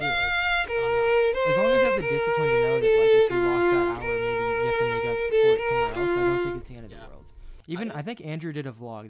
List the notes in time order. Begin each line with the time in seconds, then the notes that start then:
0.00 F5
0.67 A#4
1.33 C5
2.00 A#4
2.81 A4
3.29 F4
4.00 A#4
5.30 A4
5.58 A#4
5.95 F4